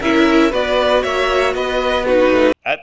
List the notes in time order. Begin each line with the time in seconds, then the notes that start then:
0.00 C#4 E4 A#4 E5
0.51 B3 F#4 B4 D5
1.02 A#3 C#5 E5
1.53 B3 B4 D#5
2.05 D#4 F#4 B4
2.31 A3